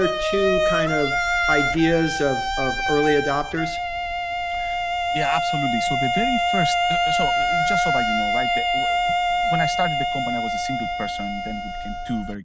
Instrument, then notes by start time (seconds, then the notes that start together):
violin
0.00 D#5
0.87 F5
1.77 G5
3.56 F5